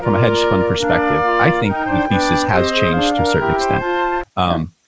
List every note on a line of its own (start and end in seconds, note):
0.00 1.67 A#3
0.00 0.77 F4
0.00 0.86 A#4
0.00 0.78 D5
0.77 1.20 D4
0.77 1.66 F5
0.89 1.64 D5
1.22 1.65 F4
1.64 2.08 D#4
1.64 1.88 D#4
1.64 1.85 A#4
1.64 2.53 G5
1.85 2.08 D4
1.85 2.07 C5
2.08 2.51 B3
2.08 2.51 D4
2.08 2.48 D5
2.48 2.94 C4
2.48 2.72 G4
2.48 3.13 C5
2.48 2.92 D#5
2.72 3.15 G#4
2.92 3.37 D4
2.92 3.35 F5
3.16 3.59 A#4
3.16 3.39 A#4
3.38 3.81 E4
3.38 3.81 G4
3.38 3.79 G5
3.59 4.24 C5
3.79 4.24 F4
3.79 4.23 A5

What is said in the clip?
from a hedge fund perspective. I think the thesis has changed to a certain extent. Um.